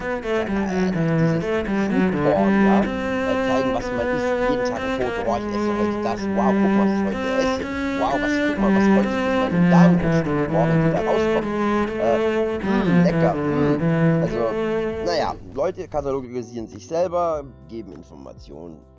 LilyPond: \new Staff \with { instrumentName = "cello" } { \time 4/4 \tempo 4 = 126 b8 a8 g8 fis8 e4 a8 g8 | fis8 d8 g4 c'2 | b2 c'8 ais8 gis4~ | gis4 g2 c'4 |
cis'4 d'4 g4 c'4 | f4 e8 d8 e4 a4 | gis4 a4. g8 f8 e8 | d4 e4 a2 | }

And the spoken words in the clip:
Sag, dieses Foodporn, ja, äh, zeigen, was man isst, jeden Tag ein Foto, oh, ich esse heute das, wow, guck mal, was ich heute esse, wow, was, guck mal, was heute durch meinen Darm rutscht und morgen wieder rauskommt, äh, mh, mm, lecker, mh, mm. also, naja, Leute katalogisieren sich selber, geben Informationen